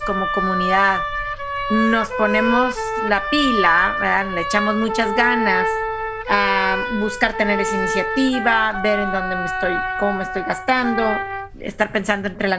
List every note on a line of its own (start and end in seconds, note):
0.00 1.37 D5
1.37 2.07 C#5
2.10 2.75 B4
2.75 3.10 A4
3.13 4.18 D5
4.19 4.87 C#5
4.87 6.25 A4
6.25 7.30 B4
7.32 8.31 A4
8.31 8.66 G4
8.71 10.80 F#4
10.80 11.50 G4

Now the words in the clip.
como comunidad nos ponemos la pila, le echamos muchas ganas a buscar tener esa iniciativa, ver en dónde me estoy, cómo me estoy gastando, estar pensando entre la